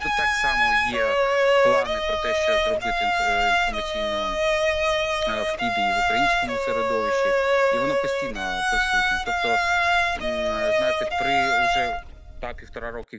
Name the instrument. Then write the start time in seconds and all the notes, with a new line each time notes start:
violin
0.00 G#5
0.92 C#5
1.85 D#5
2.81 F5
3.72 D#5
5.58 F5
6.47 C#5
8.35 F#5
9.25 F5
10.20 D#5
11.10 F5